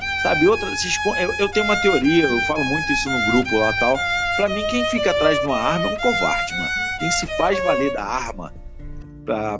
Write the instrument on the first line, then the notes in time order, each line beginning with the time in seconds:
violin
0.00 G5
0.52 G#5
1.52 F5
2.04 G5
2.55 G#5
3.06 F5
3.44 G5
3.94 F5
4.46 D#5
4.97 D5
5.48 D#5
5.98 F5
6.49 F#5
6.99 F5
7.28 D#5
7.50 C#5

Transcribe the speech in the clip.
Sabe? Outra, eu, tenho uma teoria, eu falo muito isso no grupo lá tal. Pra mim, quem fica atrás de uma arma é um covarde, mano. Quem se faz valer da arma pra,